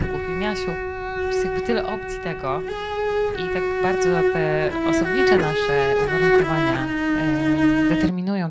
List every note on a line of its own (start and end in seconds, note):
0.02 2.68 F#4
2.68 3.34 G#4
3.34 4.69 F#4
4.70 5.03 E4
5.03 5.37 F#4
5.40 6.07 G#4
6.07 6.40 F#4
6.41 6.75 E4
6.75 8.09 D#4